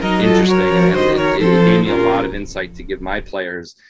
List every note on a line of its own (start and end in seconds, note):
0.00 0.69 F#3
0.00 0.23 D#4
0.00 0.22 A#4
0.00 0.47 D#5
0.22 0.46 F4
0.22 0.45 A4
0.46 1.38 F#4
0.46 0.92 A#4
0.46 0.94 C#5
0.69 0.92 F3
0.92 1.39 D#3
0.92 1.15 C5
0.92 1.17 D#5
1.16 1.39 A#4
1.16 1.40 C#5
1.39 1.85 F3
1.39 1.63 C4
1.39 1.85 A4
1.39 1.86 C5
1.65 1.73 C#4
1.73 1.84 D#4
1.85 2.31 A#2
1.85 2.32 C#4
1.85 2.31 F4
1.85 2.32 A#4